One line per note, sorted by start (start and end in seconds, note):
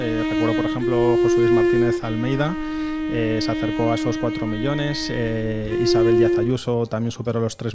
0.00 0.79 D#4
0.79 2.01 F4
2.02 5.67 D#4
5.69 6.50 F4